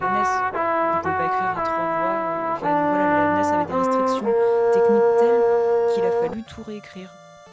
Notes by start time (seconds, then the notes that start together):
0.00 F#4
0.54 E4
1.04 F#4
1.56 E4
2.63 D4
3.70 C4
4.22 A#3